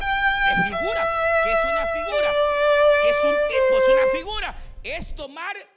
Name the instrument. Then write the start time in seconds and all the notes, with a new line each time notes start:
violin
0.00 G5
0.72 E5
2.11 D5
3.52 C5